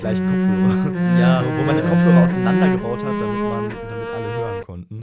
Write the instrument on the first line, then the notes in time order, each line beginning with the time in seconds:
cello
0.03 F#3
0.94 F3
1.38 D#3
1.83 F3
2.31 F#3
2.78 G#3
3.72 A#3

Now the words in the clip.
gleichen Kopfhörer. Ja, so, wo man ja, die Kopfhörer auseinandergebaut hat, damit man, damit alle hören konnten.